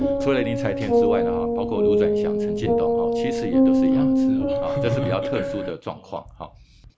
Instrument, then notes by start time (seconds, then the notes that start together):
tuba
0.00 C#4
0.87 A#3
1.74 G#3
2.66 A#3
3.51 C4
4.40 C#4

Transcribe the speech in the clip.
除了林才天之外呢，哈，包括卢转祥、陈进东，哈，其实也都是养子，啊，这是比较特殊的状况，哈。